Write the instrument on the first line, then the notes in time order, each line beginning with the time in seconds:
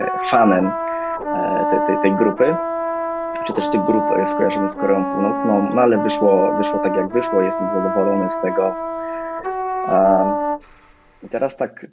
trombone
0.00 F#4
0.61 E4
1.20 D4
2.36 E4
3.57 D4
4.74 C#4
5.91 D4
7.09 E4
9.43 F#4
10.01 D4